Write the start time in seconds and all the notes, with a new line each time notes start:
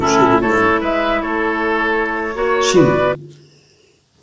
0.00 A2 C#4 E4 A4
0.40 A3 E4 A4 C#5
0.80 G#3 B4 E5
1.21 A3 A4 C#5
2.34 A#3 F#4 C#5
2.74 B3 B4 D5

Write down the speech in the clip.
o ser humano. Sim,